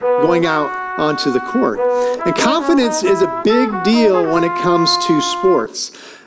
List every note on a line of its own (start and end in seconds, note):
0.01 0.42 B3
0.42 1.73 F#4
1.76 2.18 B3
2.18 2.39 E4
2.39 2.59 D#4
2.59 2.81 C#4
2.82 3.04 D#4
3.04 3.47 E4
3.48 3.70 A4
3.72 3.93 F#4
3.93 4.13 D#4
4.13 4.24 G#4
4.24 4.35 F#4
4.35 5.65 F4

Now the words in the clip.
going out onto the court. And confidence is a big deal when it comes to sports.